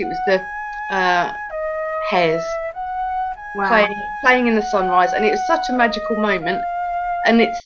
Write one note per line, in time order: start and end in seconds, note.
0.00 0.30 F#5
0.30 1.50 G#5
1.50 2.10 D#5
2.10 2.71 E5
2.73 3.35 F#5
3.35 4.56 G#5
4.56 5.77 F#5
5.77 6.38 D#5
6.40 7.60 F5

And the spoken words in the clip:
it was the uh, hares wow. playing, playing in the sunrise, and it was such a magical moment. And it's